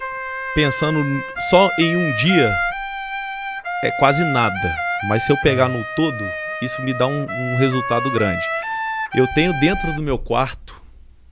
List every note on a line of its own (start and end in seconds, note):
0.00 1.35 C5
1.35 1.80 F5
1.80 2.26 D#5
2.28 2.71 F5
2.71 3.62 G5
3.64 4.55 F5
4.55 4.77 G5
4.77 4.99 F5
4.99 5.45 G5
5.46 7.27 D#5
7.27 7.71 E5
7.71 8.17 C#5
8.17 8.62 E5
8.62 9.08 A5
9.11 9.98 G5